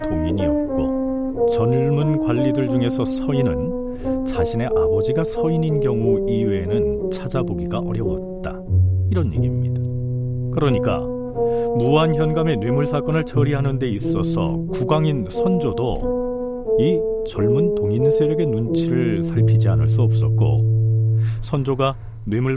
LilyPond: \new Staff \with { instrumentName = "tuba" } { \time 4/4 \tempo 4 = 90 dis'8 d'8 c'4 ais4 dis'8 d'8 | c'4 b4 c'8 ais8 a4 | ais8 gis8 g4 gis8 fis8 f4 | fis4 fis,4 b,2 |
b4 ais2 b4 | b,4 e4 fis4 ais4 | b4 a4 gis4 a4 | e4 a,2. | }